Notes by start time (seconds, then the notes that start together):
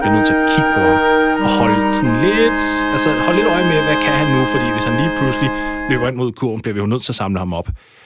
0.00 D#4 A#4 G5
0.70 D#3
1.35 G3 A#5
2.03 G#3 C5 G#5